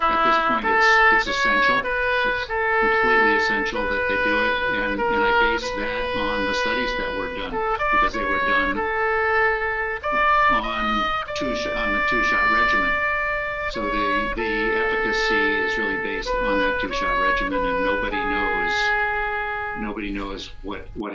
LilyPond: \new Staff \with { instrumentName = "oboe" } { \time 4/4 \tempo 4 = 96 e'4 a'4 cis''4 b'4 | a'2 b'2 | ais'4 b'2. | a'8 d''8 cis''4 a'2 |
d''4 dis''4 d''2~ | d''2 cis''4 a'4~ | a'2 b'4 cis''4 | b'4 gis'2. | }